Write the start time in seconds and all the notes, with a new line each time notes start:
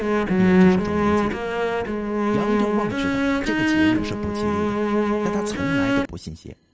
0.00 G#3
0.29 F#3
0.78 G#3
1.32 A#3
1.86 G#3
2.90 C#4
3.44 D#4
3.96 G#3
5.56 C#4